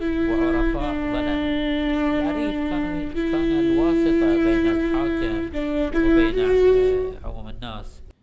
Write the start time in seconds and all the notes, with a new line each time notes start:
0.00 E4
0.79 D4
3.15 E4
5.52 D4
5.93 E4
6.32 F#4